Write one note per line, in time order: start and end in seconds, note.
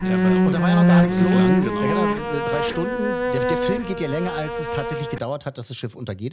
0.00 0.55 F#3
0.57 1.08 F3
1.08 1.62 F#3
1.62 2.16 G#3
2.16 2.71 A#3
2.73 3.81 B3
3.81 5.17 A#3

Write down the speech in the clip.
Ja, weil und da war ja noch gar nichts los. Lang, genau. Ja, äh, drei Stunden. Der, der Film geht ja länger, als es tatsächlich gedauert hat, dass das Schiff untergeht